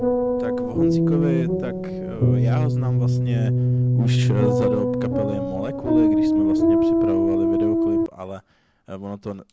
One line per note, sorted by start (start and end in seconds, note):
0.00 0.73 B3
0.75 1.46 E3
1.46 2.19 F#3
2.20 4.38 B2
4.38 5.11 B3
5.11 5.84 C#4
5.85 6.59 D#4
6.59 8.05 E4